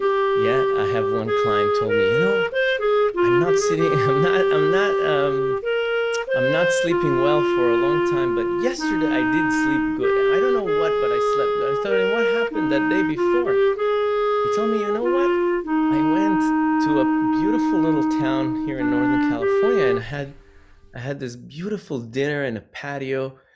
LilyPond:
\new Staff \with { instrumentName = "clarinet" } { \time 4/4 \tempo 4 = 96 g'2 gis'4 ais'4 | c''8 gis'8 f'8 g'16 gis'16 g'2~ | g'4 ais'4 c''4 f'4~ | f'2 dis'2 |
g'4 gis'2 ais'4 | dis'4 f'8 g'8 gis'2 | f'4 dis'2.~ | dis'2 d'4 g'4 | }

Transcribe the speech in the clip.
Yeah, I have one client told me, you know, I'm not sitting, I'm not, I'm not um I'm not sleeping well for a long time, but yesterday I did sleep good. I don't know what, but I slept good. I him what happened that day before. He told me, you know what? I went to a beautiful little town here in Northern California and I had I had this beautiful dinner in a patio